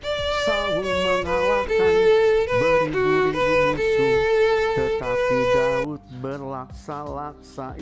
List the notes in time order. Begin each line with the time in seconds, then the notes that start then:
0.03 D5
0.83 C#5
1.25 B4
1.68 A4
2.46 B4
2.93 F#4
3.33 B4
3.76 A4
5.02 B4